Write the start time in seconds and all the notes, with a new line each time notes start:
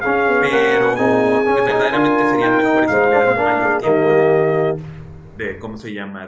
0.00 C#4 G#4 F5
0.27 B3
0.50 A#3 A#4 F#5
0.95 C4 D#4 G#4 G#5
1.44 C#4
1.70 D#4
1.91 D4 F4 A#4
2.39 D#4 G5
2.63 D#4
2.87 G#3 C5 F5
3.11 D4
3.23 C4
3.36 A#3 D4 A#4
3.60 G#4
3.82 D#3 A#3 G4 D#5